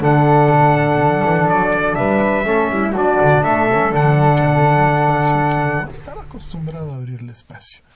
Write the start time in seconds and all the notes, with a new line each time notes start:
0.00 D3 D4 A4 F#5
1.24 E3
1.47 F#3 D5
1.95 G3 B4 E5
2.44 A3 C#4 A4
2.70 G3 E4
2.91 F#3 D4 F#4 D5
3.21 D3
3.43 A3 A4 E5
3.71 C#4
3.91 D3 D4 F#5